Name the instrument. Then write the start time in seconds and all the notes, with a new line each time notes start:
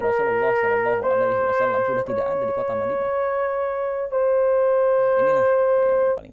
horn
0.00 A#4
1.03 C5
2.06 C#5
4.11 C5